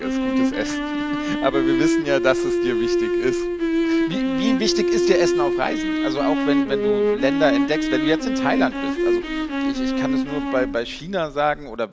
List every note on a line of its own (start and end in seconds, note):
0.00 0.51 C4
0.52 1.52 D4
1.52 2.03 E4
2.05 3.59 F4
3.59 4.10 E4
4.10 4.59 C4
4.59 5.62 F4
5.64 6.15 D#4
6.15 6.66 C#4
6.66 7.17 G#3
7.18 7.67 C#4
7.67 8.18 D#4
8.18 8.70 C4
8.72 8.96 C#4
8.96 9.21 F4
9.23 9.48 D#4
9.48 9.73 C#4
9.73 10.24 C4
10.25 10.76 C#4